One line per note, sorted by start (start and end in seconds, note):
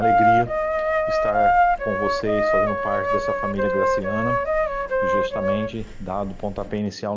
0.00 0.44 F5
0.46 1.32 D#5
1.32 1.76 F5
1.78 2.22 C#5
2.24 2.66 D#5
2.66 3.54 C#5
3.57 4.01 C5
4.02 4.45 C#5
4.45 4.66 D#5
4.66 4.88 C#5
4.89 5.30 C5
5.30 5.74 C#5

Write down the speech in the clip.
alegria estar com vocês, fazendo parte dessa família graciana, e justamente dado o pontapé inicial